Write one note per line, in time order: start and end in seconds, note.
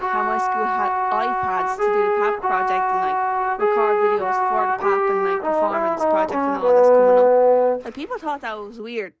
0.00 1.78 F#4
1.78 2.38 G#4
2.42 3.59 F#4
3.59 4.19 G#4
4.19 4.79 F#4
4.81 5.41 G4
5.42 5.71 D#4
5.71 5.98 E4
5.98 6.28 D#4
6.31 6.60 C#4
6.60 7.80 B3